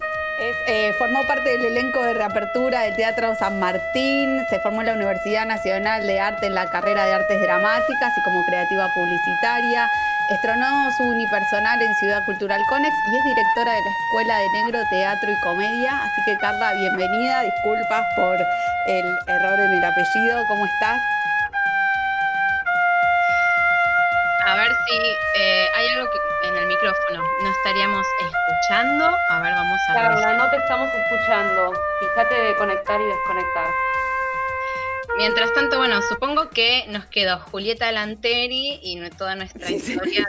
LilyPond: \new Staff \with { instrumentName = "trumpet" } { \time 4/4 \tempo 4 = 53 dis''2 e''2~ | e''2 dis''4 gis''4~ | gis''2. a''4 | ais''4 gis''4. fis''8 f''4~ |
f''4 g''4 gis''4 g''4 | f''2 dis''4 d''4 | c''4 f''4 g''8 f''8 e''4 | d''4 c''2 ais'4 | }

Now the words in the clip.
eh, formó parte del elenco de reapertura del Teatro San Martín, se formó en la Universidad Nacional de Arte en la carrera de Artes Dramáticas y como creativa publicitaria. Estrenó su unipersonal en Ciudad Cultural Conex y es directora de la Escuela de Negro, Teatro y Comedia. Así que Carla, bienvenida. Disculpas por el error en el apellido. ¿Cómo estás? A ver si eh, hay algo que en el micrófono no estaríamos escuchando. A ver, vamos a Carla, no te estamos escuchando. Fíjate de conectar y desconectar. Mientras tanto, bueno, supongo que nos quedó Julieta Lanteri y toda nuestra historia.